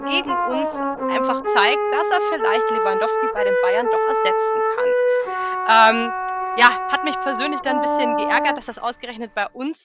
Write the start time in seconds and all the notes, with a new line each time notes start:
0.00 C#4
0.28 F4
0.51 D#4
0.73 C#4
0.99 C4
1.44 G#4
2.38 A4
3.36 B4
3.83 A4
4.76 B4
5.26 F#4
7.65 D4